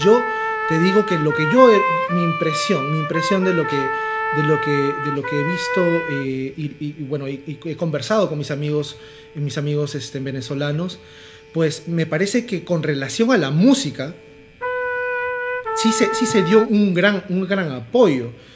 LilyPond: \new Staff \with { instrumentName = "trumpet" } { \time 4/4 \tempo 4 = 115 a'2~ a'8 ais'8 c''4 | d''2 c''8 ais'8 a'4~ | a'2 b'2 | a'1~ |
a'1~ | a'1~ | a'1 | b'2 a'2 | }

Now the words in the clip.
Yo te digo que lo que yo, mi impresión, mi impresión de lo que, de lo que, de lo que he visto eh, y, bueno, he conversado con mis amigos, mis amigos este, venezolanos, pues me parece que con relación a la música, sí se, sí se dio un gran, un gran apoyo.